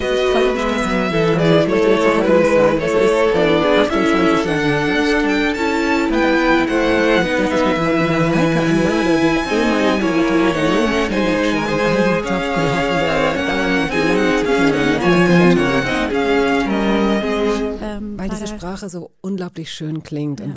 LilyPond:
<<
  \new Staff \with { instrumentName = "violin" } { \time 4/4 \tempo 4 = 108 dis''4 e''4. d''8 cis''4 | b'4 cis''4 d''4 e''4 | fis''4. g''8 a''4 g''4 | fis''4. e''4. gis''4~ |
gis''2. fis''4 | gis''2 f''2 | fis''4 gis''8 fis''8 f''8 fis''8 gis''4 | fis''4 f''4 dis''2 | }
  \new Staff \with { instrumentName = "violin" } { \time 4/4 b'2 a'8 gis'8 a'4 | b'4 a'4. gis'8 a'4~ | a'2. b'4 | c''4 b'2.~ |
b'4 dis''4 cis''2 | c''8. ais'16 c''4 cis''2~ | cis''4 gis'2 cis''8 c''8 | cis''8 dis''8 gis'4 ais'4 gis'4 | }
  \new Staff \with { instrumentName = "viola" } { \time 4/4 fis'4 b4 e'2~ | e'2 d'4 e'4 | d'2 e'2~ | e'4 dis'4 e'2~ |
e'4 dis'4 e'4 dis'8 cis'8 | dis'4 gis'2. | cis'4 dis'4 cis'8 dis'8 f'4~ | f'16 c16 dis'8 cis'2 c'4 | }
  \new Staff \with { instrumentName = "cello" } { \time 4/4 b8 a8 gis8 fis8 e4 a4 | gis4 a4 b4 cis'4 | d'2 cis'4 b4 | a4 b4 e2 |
e'4 c'4 ais4 a4 | gis2 cis'4. c'8 | ais4 c'4 cis'4 f4 | ais8 c'8 cis'4 g4 gis4 | }
>>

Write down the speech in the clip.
dass ich voll den Stuss geredet habe. Okay, ich möchte dazu Aber- Folgendes sagen. Das ist ähm, 28 Jahre her. Das stimmt. Man darf wieder fragen. Und dass ich mit Mareike Amado, der ehemaligen Moderatorin der Mini-Playback-Show, in einen Topf geworfen werde, daran habe ich lange zu Das knabbern. Das leid, möchte das ich hat jetzt nur schon mit sagen. deiner Frage zu tun, aber ähm, Weil diese Sprache so unglaublich schön klingt und Ja.